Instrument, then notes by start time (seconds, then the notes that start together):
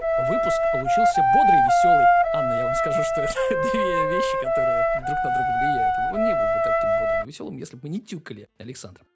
flute
0.00 E5
0.84 F5
1.13 G5
1.68 F5
2.23 E5
3.35 C5
4.43 E5
5.02 F#5
6.13 E5